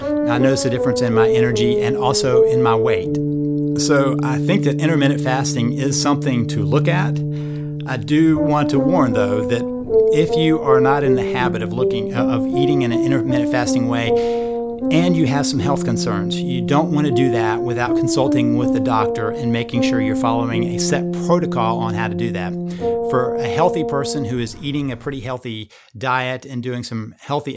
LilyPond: \new Staff \with { instrumentName = "tuba" } { \time 4/4 \tempo 4 = 79 d'8 cis'8 b8 a8 gis4 a4 | d1~ | d2. d'8 c'8 | b4 a8 ais8 a8 g8 f8 g8 |
c'8 f'8 e'8 d'8 c'8 ais4 c'8~ | c'8 f2 f'4 e'8 | d'8 c'8 ais4 c'4 f4~ | f2 ais2 | }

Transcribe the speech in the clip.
I noticed a difference in my energy and also in my weight. So I think that intermittent fasting is something to look at. I do want to warn though that if you are not in the habit of looking uh, of eating in an intermittent fasting way and you have some health concerns, you don't want to do that without consulting with a doctor and making sure you're following a set protocol on how to do that. For a healthy person who is eating a pretty healthy diet and doing some healthy